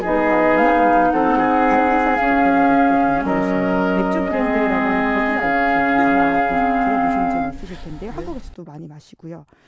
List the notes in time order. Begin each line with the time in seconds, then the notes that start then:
0.00 B3 D#4 G#4 D#5
0.57 F5
1.10 C4 A4 F#5
1.37 G#4
2.16 C#4 F5
3.24 F#3 A#4 D#5
4.30 G#3 C4 G#4
5.38 C#3 C#4 F5
6.47 C4